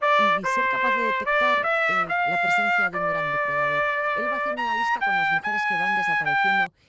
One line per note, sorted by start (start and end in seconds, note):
0.01 0.43 D5
0.43 1.25 C5
1.25 1.63 D5
1.63 2.05 E5
2.09 2.92 F5
2.93 4.56 D5
4.56 4.98 A#5
5.00 5.42 G5
5.42 6.25 G#5
6.25 6.66 G5